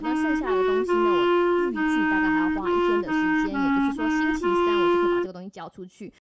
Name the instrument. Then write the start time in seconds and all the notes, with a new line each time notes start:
clarinet
0.00 D#4
0.43 F#4
0.85 F4
1.72 D#4
2.61 F4
3.04 D#4
3.50 C#4
3.94 D#4
4.40 F4